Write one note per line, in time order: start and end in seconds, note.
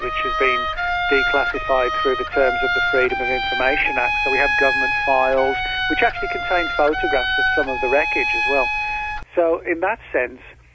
0.00 0.76 D#5
0.76 1.53 F5
1.53 2.30 D#5
2.31 3.08 F5
3.08 3.84 G5
3.84 5.36 G#5
5.36 6.13 F#5
6.13 6.90 F5
6.92 7.66 F#5
7.66 9.20 G#5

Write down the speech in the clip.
which has been declassified through the terms of the Freedom of Information Act. So we have government files which actually contain photographs of some of the wreckage as well. So in that sense,